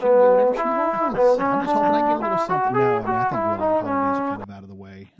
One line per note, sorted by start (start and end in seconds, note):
0.00 0.55 B3
0.57 1.12 E4
1.15 1.37 B3
1.37 1.65 C#4
1.65 2.20 D4
2.21 2.49 E4
2.49 2.73 F#4
2.73 3.01 G#4
3.06 3.33 F#4
3.33 3.59 E4
3.59 3.84 D#4
3.84 4.39 C#4